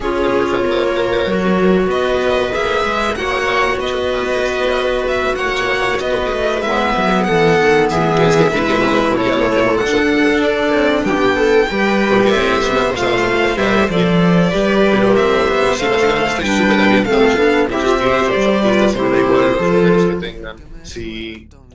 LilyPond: <<
  \new Staff \with { instrumentName = "violin" } { \time 4/4 \tempo 4 = 95 cis''2. dis''4 | e''4 fis''4 dis''2 | e''8 fis''4 dis''4 e''4 fis''8~ | fis''8 e''2 cis''4 fis''8~ |
fis''8 d''4 g''2 e''8~ | e''8 f''4 e''8 d''2 | e''4 f''4 g''4 f''4 | e''4 d''4 c''2 | }
  \new Staff \with { instrumentName = "viola" } { \time 4/4 gis'4 ais'2 b'4~ | b'4 cis''4 b'2~ | b'8 cis''4 b'2 a'8~ | a'8 gis'4 b'4 a'4.~ |
a'4. g'8 a'8 b'4 c''8~ | c''2. b'4 | c''2 b'4 a'4 | g'8 c''4 b'8 g'4 a'4 | }
  \new Staff \with { instrumentName = "clarinet" } { \time 4/4 f'2 fis'2 | gis'4 fis'2.~ | fis'2~ fis'8 b4.~ | b4. e'2 d'8~ |
d'2~ d'8 g'4.~ | g'8 f'4 g'8 a'4 g'4~ | g'4 a'4 d'4 c'8 d'8 | e'16 f'16 g'4 f'8 e'4 f'4 | }
  \new Staff \with { instrumentName = "cello" } { \time 4/4 cis'4 ais4 fis4 b4 | ais8 gis8 ais4 b2~ | b8 ais4 b8 a8 gis8 fis8 e8 | dis8 e4 gis4 a4 d'8~ |
d'4 c'8 b4 g4 c'8 | b8 a4 g8 f4 g4 | c'8 b8 a4 g4 a8 b8 | c'4 g4 c4 f4 | }
>>